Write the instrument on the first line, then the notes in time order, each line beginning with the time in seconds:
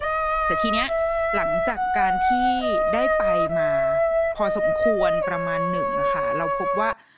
flute
0.00 D#5
0.87 E5
1.74 F#5
2.60 D#5
3.48 E5
4.35 D#5
5.22 C#5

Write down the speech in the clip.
แต่ทีเนี้ยหลังจากการที่ได้ไปมาพอสมควรประมาณหนึ่งอะค่ะ เราพบว่า